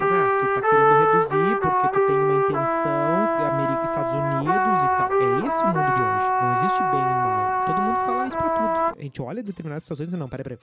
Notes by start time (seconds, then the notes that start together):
0.00 G4
0.62 A4
1.30 G4
1.61 F#4
1.93 G4
2.53 E4
4.46 F#4
5.09 G4
5.45 E4
5.74 F#4
8.30 E4